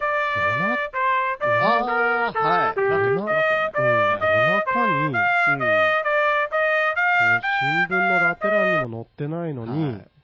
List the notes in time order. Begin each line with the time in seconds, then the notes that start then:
0.00 D5
0.93 C5
1.40 D5
1.87 A#4
2.34 A4
2.76 G4
3.26 D#5
3.74 D5
4.20 D#5
4.66 C5
5.13 F5
5.59 D#5
6.03 D5
6.51 D#5
6.95 F5
7.42 G5
7.89 F5
8.40 D#5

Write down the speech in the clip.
夜な、なああ、はい。なんか聞きますよね。うん、ええ夜中に、うん。こう、新聞のラテ欄にも載ってないのに、はい